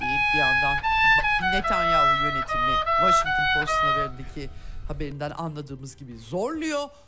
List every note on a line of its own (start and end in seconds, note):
0.00 0.82 G#5
0.83 1.22 A5
1.22 1.41 G#5
1.41 1.62 F#5
1.63 2.45 E5
2.47 2.85 D#5
2.85 3.25 E5
3.25 3.65 F#5
3.66 4.07 D#5